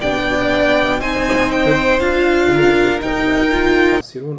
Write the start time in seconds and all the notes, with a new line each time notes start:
0.00 B3 D4 D5 G5
1.00 C4 D#4 C5 G#5
1.51 G5
1.99 D4 F4 F5
2.53 A#4
3.00 D#4 G5
3.51 F4